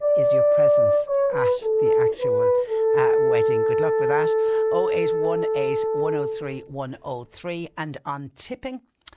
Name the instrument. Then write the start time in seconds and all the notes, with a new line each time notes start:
horn
0.00 D5
1.07 C#5
1.31 B4
1.61 A4
2.18 B4
2.67 A4